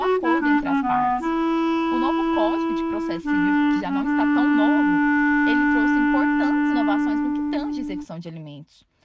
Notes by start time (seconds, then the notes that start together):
0.00 F#4
0.21 E4
0.40 D4
0.62 C#4
0.82 B3
1.20 E4
3.22 D4
3.84 C#4
4.02 D4